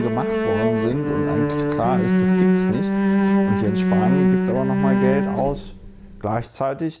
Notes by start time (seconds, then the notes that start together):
0.00 A3
0.92 D3
1.82 F#3
2.73 G3
3.64 F#3
4.54 G3